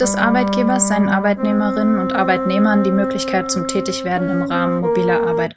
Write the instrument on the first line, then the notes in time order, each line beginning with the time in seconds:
bassoon
0.00 G3
1.35 C4
4.15 C#4
4.49 C4
4.81 A#3